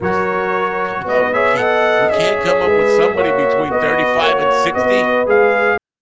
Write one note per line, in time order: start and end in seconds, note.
0.00 1.04 F#3
0.00 1.33 F#4
0.00 1.03 A#4
0.00 1.07 C#5
1.04 2.09 B3
1.04 1.32 B4
1.04 1.33 D#5
1.32 1.57 G#4
1.32 1.59 C#5
1.32 1.56 E5
1.56 2.10 A4
1.56 2.37 D#5
1.56 2.09 F#5
2.09 2.62 C#4
2.09 3.16 G#4
2.09 3.67 E5
2.37 2.63 C#5
2.64 3.13 G#3
2.64 3.13 B4
3.13 3.66 A#3
3.13 5.26 F#4
3.13 3.65 C#5
3.69 4.21 B3
3.69 4.19 B4
3.69 4.20 D#5
4.19 4.73 A#3
4.19 4.71 C#5
4.19 4.73 C#5
4.73 5.26 B3
4.73 5.78 B4
4.73 5.26 D#5
5.26 5.78 G#3
5.26 5.78 G#4
5.26 5.78 F5